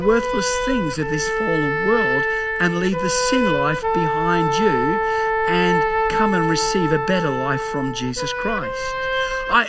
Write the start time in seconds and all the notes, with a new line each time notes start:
0.00 B4
1.00 A4
2.92 B4
3.82 A4
8.16 B4
8.61 C5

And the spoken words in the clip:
worthless things of this fallen world and leave the sin life behind you and come and receive a better life from Jesus Christ. I